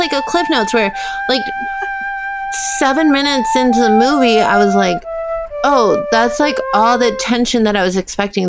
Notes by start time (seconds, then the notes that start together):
0.00 A5
0.92 G5
3.21 A5
3.68 G5
4.09 F5
5.02 E5
5.50 D5
6.40 C5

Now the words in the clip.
like a cliff notes where like seven minutes into the movie, I was like, oh, that's like all the tension that I was expecting